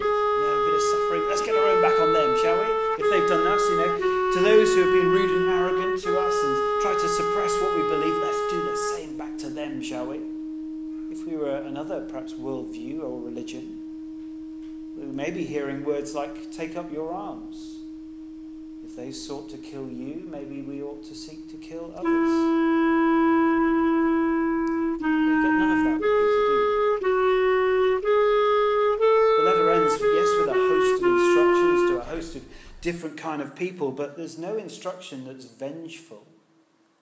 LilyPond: \new Staff \with { instrumentName = "clarinet" } { \time 4/4 \tempo 4 = 60 gis'4. a'4. gis'4 | fis'2 gis'2~ | gis'4 dis'2.~ | dis'1~ |
dis'1~ | dis'2 e'2~ | e'4 dis'4 gis'4 fis'4 | gis'4 a'4 gis'8 fis'8 f'4 | }